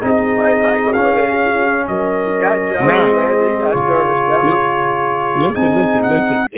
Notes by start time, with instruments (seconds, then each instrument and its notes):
0.00 tuba C4, trombone D#4, horn G#4, trumpet D#5
0.92 trombone C#4, tuba C#4, trumpet F5
1.87 tuba F#3, horn A#4, trumpet D#5
2.81 tuba G#3, trombone C4, horn G#4
3.70 tuba C#3, trombone F4, trumpet C#5
5.54 tuba C4, trombone D#4, trumpet G#5
6.02 trumpet F#5